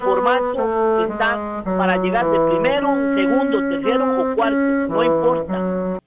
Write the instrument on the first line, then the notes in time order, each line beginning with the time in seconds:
bassoon
0.00 B3
0.57 A3
1.08 G#3
1.64 F#3
2.18 E3
2.74 C#4
3.82 C4
4.38 C#4
4.88 E3
5.47 F#3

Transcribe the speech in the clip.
formato está para llegar de primero, segundo, tercero o cuarto, no importa.